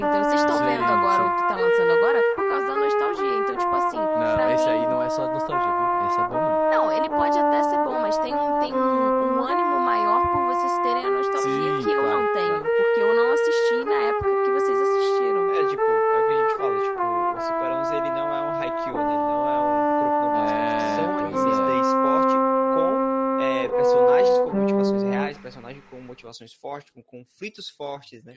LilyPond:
\new Staff \with { instrumentName = "trombone" } { \time 4/4 \tempo 4 = 76 d'4 f'4 ais'4 g'8 gis'8 | g'8 f'8 dis'2 f'4 | dis'4 d'4 dis'8 d'8 c'4 | f'2 g'4 gis'4 |
ais'4. gis'8 g'2 | a'4 g'8 f'8 e'2 | d'2. c'4~ | c'2 b4 g4 | }